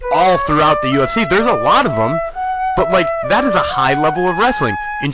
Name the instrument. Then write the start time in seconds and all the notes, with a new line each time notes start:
flute
0.01 B4
0.24 C#5
0.47 D5
0.91 E5
1.38 D5
1.85 E5
2.33 F#5
2.77 E5
3.23 D5
3.69 F#5
4.15 G#5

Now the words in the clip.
all throughout the UFC. There's a lot of them but like that is a high level of wrestling, and